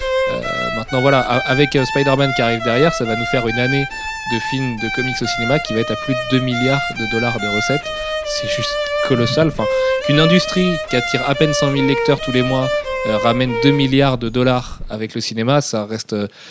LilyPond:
\new Staff \with { instrumentName = "violin" } { \time 4/4 \tempo 4 = 138 c''4 e''4 fis''4 g''4 | a''4 f''4 e''4 f''4 | g''4 a''2 g''4 | f''4 dis''2 f''4 |
g''4 f''4 dis''4 d''4~ | d''2 c''4 d''4 | dis''4 f''4 d''4 ais'4 | dis''4 d''8 c''4. ais'4 | }